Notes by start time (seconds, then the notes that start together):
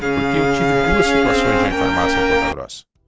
0.00 C#3 C#4 G#4 F5
0.86 C#4
1.26 C4
1.70 A#3 A#4 G5